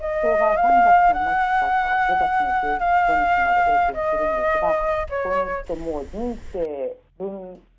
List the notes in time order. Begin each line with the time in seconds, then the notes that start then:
0.00 D#5
0.56 F5
1.13 F#5
2.79 F5
3.93 D#5
5.09 C#5